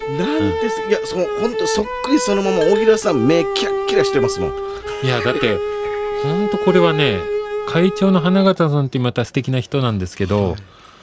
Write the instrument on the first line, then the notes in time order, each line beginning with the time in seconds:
violin
0.00 A4
1.22 G#4
1.52 A4
1.83 B4
2.42 A4
3.02 G4
4.82 G#4